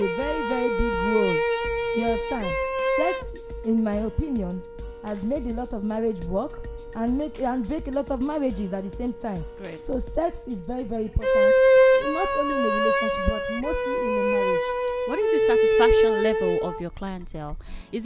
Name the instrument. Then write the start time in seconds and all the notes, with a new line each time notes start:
violin
0.00 A#4
2.41 C5
3.21 A#4
11.21 C5
12.01 C#5
13.63 B4
15.20 A4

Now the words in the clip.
a very very big role you understand sex in my opinion has made a lot of marriage work and make and break a lot of marriages at the same time. Great. So sex is very very important not only in a relationship but mostly in a marriage. What is the satisfaction level of your clientele? Is